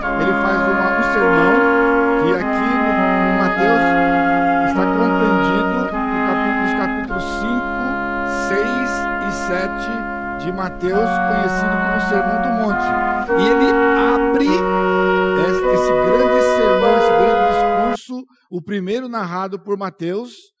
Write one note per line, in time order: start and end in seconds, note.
0.00 1.18 C#3
0.00 1.20 G#3
0.00 2.37 F4
0.00 2.37 C#5
1.18 2.36 A#3
1.18 2.38 C#4
2.38 2.96 G#3
2.38 3.54 C4
2.38 4.74 G#4
2.38 3.56 D#5
2.96 3.55 F#3
3.54 4.73 F3
3.54 5.89 C#4
3.54 4.74 F5
4.73 5.90 F#3
4.73 5.92 A#4
4.73 6.50 D#5
5.90 7.08 G#3
5.90 7.09 C4
5.90 7.07 G#4
6.50 15.62 C#5
7.07 10.89 C#3
7.07 10.88 G#3
7.07 10.90 F4
10.88 12.66 F#3
10.88 11.47 A#3
10.88 12.67 F#4
11.51 12.09 G#3
12.09 12.68 A#3
12.66 13.25 G#3
12.66 13.27 B3
12.66 13.25 F4
13.26 14.44 A#3
13.26 14.43 C#4
13.26 14.44 F#4
14.43 15.61 F#3
14.43 16.79 F#4
14.43 15.62 A#4
15.61 16.78 B3
15.61 17.96 B4
15.61 16.80 D#5
16.78 17.37 A#3
16.78 17.96 G#4
16.78 17.96 F5
17.39 17.96 G#3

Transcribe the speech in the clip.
ele faz uma, um sermão que aqui no, em Mateus está compreendido no capítulo, nos capítulos 5, 6 e 7 de Mateus, conhecido como Sermão do Monte. E ele abre esse grande sermão, esse grande discurso, o primeiro narrado por Mateus,